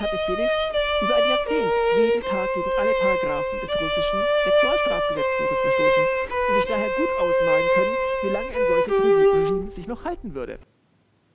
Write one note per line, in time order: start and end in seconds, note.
0.00 0.72 D#5
0.72 1.46 D5
1.46 2.20 A#4
2.22 3.68 C5
3.68 5.16 D5
5.16 6.27 C5
6.30 6.65 B4
6.65 8.51 C5
8.53 8.88 B4
8.88 9.62 G4